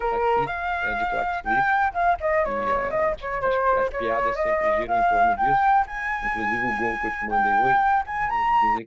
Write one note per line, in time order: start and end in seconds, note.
0.00 0.46 A#4
0.46 1.44 F5
1.44 1.93 G5
1.93 2.18 F5
2.20 2.44 D#5
2.44 2.90 C#5
2.90 3.14 D#5
3.21 3.41 C#5
3.41 3.90 C5
3.92 4.35 C#5
4.35 4.84 D#5
4.87 5.36 F5
5.37 5.85 G5
5.86 7.30 G#5
7.30 8.03 G5
8.06 8.29 G#5
8.29 8.78 A#5